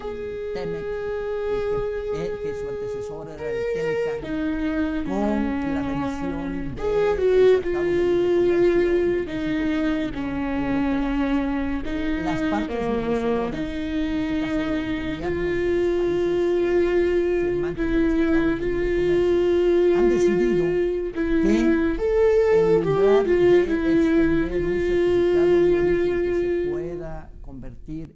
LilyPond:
\new Staff \with { instrumentName = "viola" } { \time 4/4 \tempo 4 = 71 gis'1 | ais'4 dis'4 cis'2 | gis'8 fis'8 f'2 dis'4 | cis'2 dis'4 ais4 |
dis'2 f'2~ | f'4 e'4 f'2~ | f'4 e'4 a'4 g'8 f'8 | e'4 f'2. | }